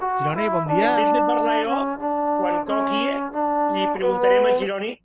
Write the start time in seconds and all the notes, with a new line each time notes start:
0.00 F#4
0.35 E4
0.67 D4
1.65 C#4
1.98 D4
2.65 C#4
3.32 D4
3.99 B3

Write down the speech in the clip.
Gironi, bon dia. En vez de parlar jo, quan toqui, eh, li preguntarem a Gironi,